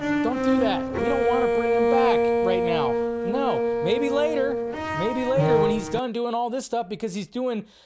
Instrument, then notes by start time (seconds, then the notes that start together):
double bass
0.00 D4
0.32 C4
0.96 A#3
4.73 D#4
5.36 D#3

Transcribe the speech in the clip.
Don't do that. We don't want to bring him back right now. No, maybe later Maybe later when he's done doing all this stuff because he's doing